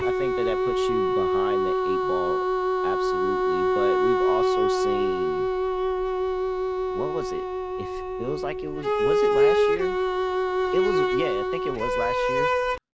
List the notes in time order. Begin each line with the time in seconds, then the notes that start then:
0.00 F#4
8.83 G#4
9.79 F#4
11.79 B4